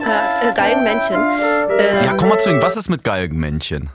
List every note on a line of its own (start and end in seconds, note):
0.00 0.59 C#4
0.00 0.55 E4
0.00 0.59 F5
0.00 0.55 A5
0.55 0.85 B3
0.55 0.83 D4
0.55 1.37 E5
0.55 1.11 G5
0.85 1.11 C#4
0.85 1.12 E4
1.11 1.66 D4
1.11 1.39 F4
1.11 1.68 F5
1.37 1.68 A4
1.37 1.92 D5
1.67 2.20 G3
1.67 1.92 A#4
1.67 1.94 E5
1.92 2.19 E4
1.92 2.07 C#5
1.92 2.07 F5
2.08 2.23 B4
2.08 2.21 G5
2.20 2.74 A3
2.20 2.46 A4
2.20 2.74 C#5
2.20 2.74 E5
2.46 2.73 G4